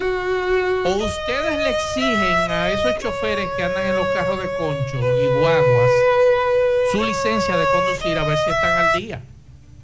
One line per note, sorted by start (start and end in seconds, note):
0.00 0.98 F#4
1.00 1.99 D#5
1.99 2.48 E5
2.48 2.98 D#5
3.01 5.00 C#5
5.00 6.98 B4
6.98 7.98 C#5
8.00 8.49 D#5
8.49 8.99 E5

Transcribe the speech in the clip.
O ustedes le exigen a esos choferes que andan en los carros de concho y guaguas su licencia de conducir a ver si están al día.